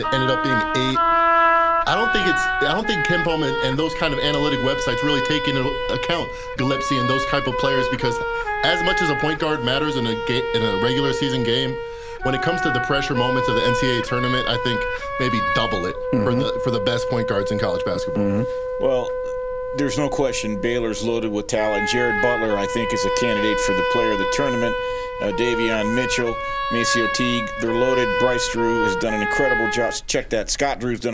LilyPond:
\new Staff \with { instrumentName = "oboe" } { \time 4/4 \tempo 4 = 64 dis'4 e'4 fis'4 gis'8 ais'8 | b'2. cis''4 | b'8 ais'8 gis'4 ais'2~ | ais'4 fis'4 b'4 cis''8 b'8 |
cis''4 b'2.~ | b'2. gis'4 | b'2. ais'8 b'8 | cis''4. b'4 ais'8 gis'4 | }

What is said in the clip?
it ended up being eight. I don't think it's. I don't think KenPom and, and those kind of analytic websites really take into account Gillespie and those type of players because as much as a point guard matters in a ga- in a regular season game, when it comes to the pressure moments of the NCAA tournament, I think maybe double it for mm-hmm. the for the best point guards in college basketball. Mm-hmm. Well, there's no question Baylor's loaded with talent. Jared Butler, I think, is a candidate for the player of the tournament. Uh, Davion Mitchell, Macio Teague, they're loaded. Bryce Drew has done an incredible job. Check that. Scott Drew's done